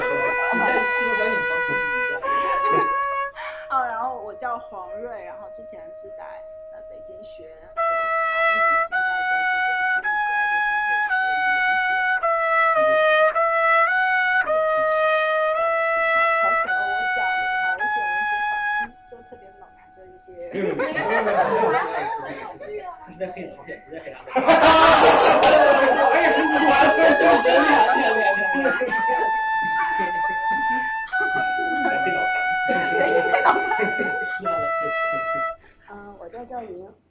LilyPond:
\new Staff \with { instrumentName = "trumpet" } { \time 4/4 \tempo 4 = 54 b'2 cis''4 dis''4~ | dis''2. e''4 | fis''4 gis''4 fis''4 e''8 dis''8 | e''8 fis''8 dis''4 e''4 fis''4 |
gis''4 fis''2.~ | fis''2. gis''4~ | gis''2 a''2 | fis''2. e''4 | }